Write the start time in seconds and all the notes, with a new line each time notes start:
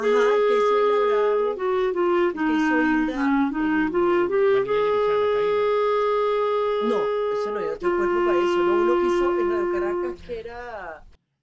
0.00 G#4
1.56 F#4
1.93 F4
2.33 D#4
3.12 C#4
3.51 D#4
3.91 F4
4.29 G4
4.65 G#4
7.81 F4